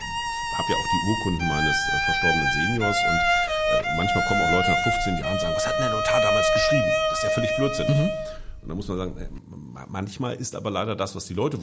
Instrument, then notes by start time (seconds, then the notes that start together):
violin
0.00 A#5
1.39 G5
2.80 F5
3.47 D#5
3.83 F5
5.22 D#5